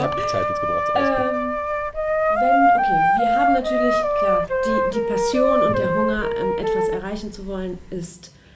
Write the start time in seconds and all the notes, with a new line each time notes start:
0.00 D5
1.93 D#5
2.36 F5
2.77 G5
3.17 F5
3.62 D#5
4.03 D5
4.49 C5
4.92 A#4
5.33 D5
5.73 C5
6.20 A#4
6.61 A4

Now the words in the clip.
habe Zeit mitgebracht. Alles. Ähm, wenn, okay, wir haben natürlich, klar, die, die Passion und der Hunger, ähm, etwas erreichen zu wollen, ist,